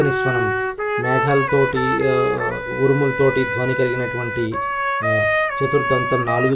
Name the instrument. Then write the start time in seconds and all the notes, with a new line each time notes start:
trumpet
0.00 F#4
0.78 G#4
1.02 A4
1.27 C#5
1.48 B4
1.75 A4
1.99 G#4
2.39 A4
2.50 B4
4.52 C#5
5.02 D#5
5.49 C#5
6.26 D#5